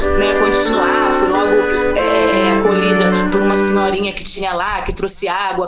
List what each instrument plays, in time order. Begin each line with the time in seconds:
0.00 cello B3 D4, clarinet G4, trumpet D5
0.65 cello C4, clarinet F#4, trumpet A4
1.30 cello B3, clarinet G#4, trumpet B4
1.95 cello A3 E4, clarinet A4, trumpet C5
2.31 cello G3
2.62 cello F#3 D4, trumpet D5
3.11 trumpet C5
3.30 cello G3, clarinet G4, trumpet B4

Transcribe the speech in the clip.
né, continuar. Fui logo é, é, é, acolhida por uma senhorinha que tinha lá, que trouxe água,